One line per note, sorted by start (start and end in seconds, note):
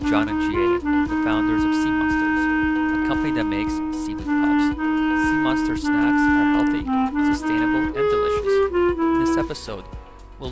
0.00 0.26 D4
0.26 0.52 D#4
0.52 0.78 F4
0.81 1.06 D4
1.06 4.22 D#4
4.23 4.74 D4
4.74 5.80 D#4
5.80 6.83 D4
6.83 7.09 C4
7.11 7.37 D4
7.38 7.91 D#4
7.92 8.43 G#4
8.43 8.69 G4
8.70 8.94 F4
8.94 9.46 E4